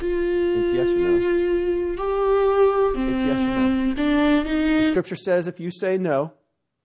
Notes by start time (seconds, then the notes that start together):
0.00 F4
1.97 G4
2.95 C4
3.97 D4
4.45 D#4